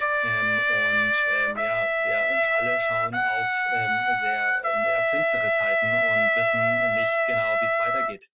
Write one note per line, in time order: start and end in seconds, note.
0.00 1.55 D5
1.56 3.12 E5
3.12 4.63 F#5
4.63 8.14 E5